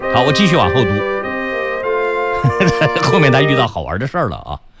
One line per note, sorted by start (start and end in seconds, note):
0.00 0.59 C4
0.00 1.81 G4
0.00 0.92 C5
0.00 0.61 D#5
0.61 1.22 G3
0.61 1.22 D5
0.96 1.22 B4
1.22 1.52 C4
1.22 2.44 C5
1.22 1.83 D#5
1.52 1.83 A#3
1.83 2.44 A3
1.83 3.06 F4
1.83 2.44 F5
2.44 3.05 A#3
2.44 3.65 A#4
2.44 3.36 D5
3.06 3.35 A3
3.06 3.65 G4
3.35 3.65 G3
3.35 3.65 D#5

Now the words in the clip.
好，我继续往后读。后面他遇到好玩的事儿了啊！